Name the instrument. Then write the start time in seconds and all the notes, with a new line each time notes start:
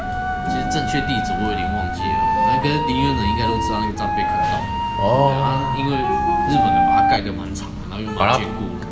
flute
0.00 F#5
1.97 A5
2.61 A#5
3.95 G#5
4.58 A#5
5.89 G#5
6.53 G5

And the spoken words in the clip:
其实正确地址我有点忘记了。那跟林远人应该都知道那个战备坑道。哦，因为日本人把它盖得蛮长的，然后又蛮坚固。